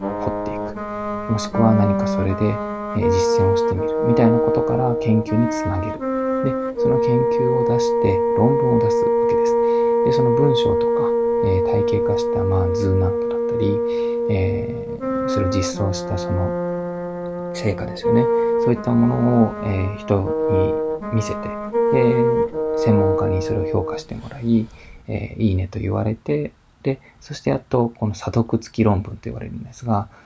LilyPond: \new Staff \with { instrumentName = "bassoon" } { \time 4/4 \tempo 4 = 80 gis,4 gis4 g4 gis4 | ais4 dis2 dis'4 | c'4 ais2.~ | ais1~ |
ais1 | c'4 f2. | ais4 gis2 dis4 | gis4 ais4 dis2 | }